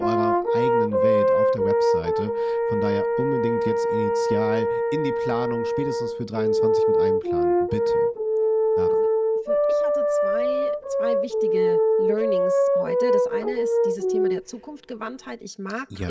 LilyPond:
\new Staff \with { instrumentName = "horn" } { \time 4/4 \tempo 4 = 133 f'4 ais'4 c''4. ais'8~ | ais'8 a'8 ais'2.~ | ais'1~ | ais'2 a'2 |
f'4 ais'4 a'2~ | a'4 d''2. | cis''4 a'2 cis''4~ | cis''8 b'4 ais'16 gis'16 ais'4 fis'4 | }